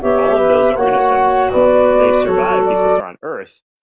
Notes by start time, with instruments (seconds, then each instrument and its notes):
0.00 tuba B3, clarinet G4, saxophone C#5, flute E5
0.35 saxophone B4
0.75 tuba A#3, clarinet F#4, saxophone C#5, flute F#5
1.50 tuba B3, saxophone B4, flute D5
2.25 tuba F#3, saxophone A4, flute C#5
2.65 flute D5